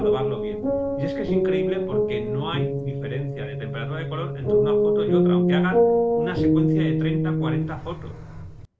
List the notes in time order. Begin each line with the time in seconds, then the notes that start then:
0.00 G#3
0.63 C#4
1.27 F#3
1.90 G#3
2.53 C#3
4.46 G#3
5.07 F3
5.72 A#3
6.36 D#3